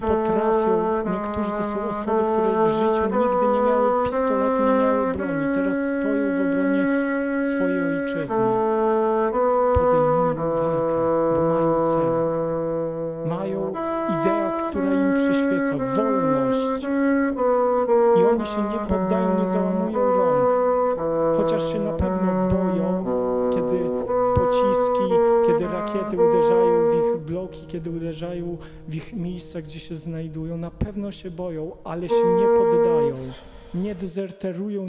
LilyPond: \new Staff \with { instrumentName = "bassoon" } { \time 4/4 \tempo 4 = 58 a4 gis4 a4 b4 | c'4 cis'2. | a4 b4 e2~ | e4~ e16 e'4 cis'4 c'8.~ |
c'16 cis'8 b8 ais8 gis8 fis4 b8.~ | b16 e4 fis4 b,4 b8.~ | b16 ais8 gis8 ais4 dis4.~ dis16~ | dis2. ais4 | }